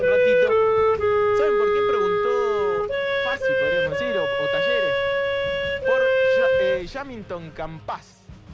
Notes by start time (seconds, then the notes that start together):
0.00 B4
0.48 A4
0.98 G#4
2.89 C#5
3.40 C5
3.90 C#5
5.82 C5